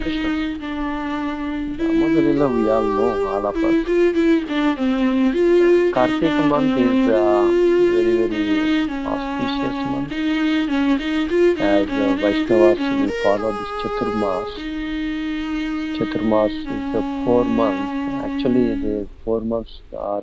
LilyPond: \new Staff \with { instrumentName = "viola" } { \time 4/4 \tempo 4 = 101 dis'4 d'2 e'4 | g'2 e'8 f'8 e'8 d'8 | c'4 f'4 dis'8 d'8 c'4 | f'2 dis'4 cis'4~ |
cis'4 dis'4 cis'8 dis'8 f'8 dis'8 | cis'8 dis'8 f'8 cis'8 ais'8 gis'4.~ | gis'8 dis'2.~ dis'8 | cis'1 | }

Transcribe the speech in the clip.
krishna damodar leela we all know all of us Kartik month is a very, very auspicious month. As uh, Vaishnavas, we follow this Chaturmas. Chaturmas is uh, four months. Actually, the four months are